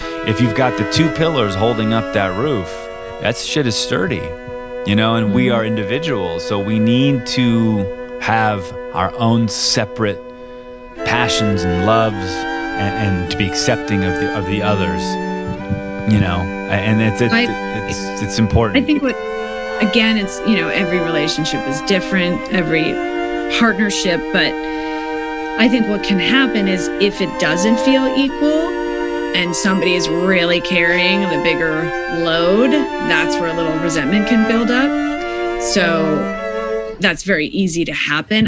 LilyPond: <<
  \new Staff \with { instrumentName = "violin" } { \time 4/4 \tempo 4 = 52 e''2. dis''4~ | dis''1~ | dis''4. e''8 fis''8 g''4 fis''8 | g''8 a''4 g''2~ g''8~ |
g''8 fis''4 g''2 f''8~ | f''8 g''2. a''8~ | a''8 ais''2 a''4 g''8 | a''4. g''8 f''4 e''4 | }
  \new Staff \with { instrumentName = "violin" } { \time 4/4 b'4 cis''2 b'4~ | b'1~ | b'4. a'4 ais'8 a'4~ | a'4. b'2~ b'8~ |
b'8 c''4 d''4 c''4. | ais'2.~ ais'8 c''8~ | c''8 ais'4 c''2~ c''8~ | c''8 d''8 e''4. d''4 cis''8 | }
  \new Staff \with { instrumentName = "viola" } { \time 4/4 gis'2 fis'2~ | fis'1~ | fis'4. e'2 d'8~ | d'1~ |
d'8 a'4 g'8 f'8 dis'4 f'8~ | f'8 dis'2 f'4 dis'8~ | dis'8 f'4 g'4 f'4. | g'8 f'8 e'8 d'16 cis'16 d'8 f'8 ais'8 a'8 | }
  \new Staff \with { instrumentName = "cello" } { \time 4/4 e'8 dis'8 cis'4 ais4 b4~ | b1~ | b4. c'4 cis'4 d'8~ | d'8 fis4 g2~ g8~ |
g8 a4 b4 c'4 d'8~ | d'8 dis'2 d'4 c'8~ | c'8 d'4 e'4 f'4. | e'8 d'8 cis'8 a8 d'8 ais8 g8 a8 | }
>>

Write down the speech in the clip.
If you've got the two pillars holding up that roof, that shit is sturdy, you know, and we are individuals. So we need to have our own separate passions and loves and, and to be accepting of the of the others, you know, and it's it's I- it's, it's important. I think what again, it's you know, every relationship is different, every partnership, but I think what can happen is if it doesn't feel equal and somebody is really carrying the bigger load, that's where a little resentment can build up. So that's very easy to happen.